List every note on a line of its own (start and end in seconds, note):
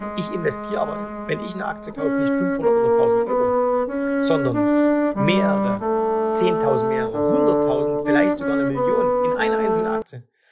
0.00 1.94 G#3
1.95 2.60 C#4
2.61 3.26 A#3
3.26 3.87 B3
3.87 4.51 C#4
4.52 5.14 D4
5.14 5.79 G3
5.79 7.08 A3
7.12 8.03 D3
8.03 8.35 D4
8.39 8.71 C#4
8.74 9.37 B3
9.37 10.01 A3